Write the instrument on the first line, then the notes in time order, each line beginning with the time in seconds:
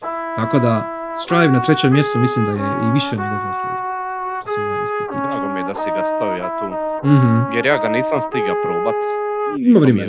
trombone
0.02 E4
1.28 F#4
1.91 G#4
2.55 C#4
3.17 F#4
4.46 G#4
5.09 C#4
5.77 D#4
6.39 E4
6.71 D#4
7.04 C#4
7.68 D#4
8.31 G#4